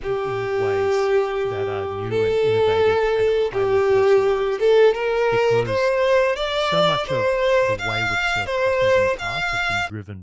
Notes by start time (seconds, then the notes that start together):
0.03 G4
2.10 A4
3.53 G4
4.59 A4
4.94 A#4
5.66 C5
6.36 D5
7.07 C5
7.78 F5
8.45 C5
9.19 F5